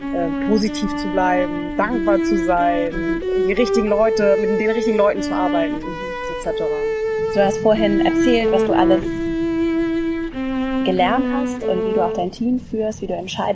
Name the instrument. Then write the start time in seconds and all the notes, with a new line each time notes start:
viola
0.00 C#4
0.65 D4
1.91 E4
2.58 D4
2.91 E4
3.21 F#4
3.55 G4
3.86 A4
5.15 D4
5.81 B4
6.44 A4
7.75 E4
8.40 A3
8.68 E3
9.03 E4
10.32 C4
10.97 B3
11.61 A3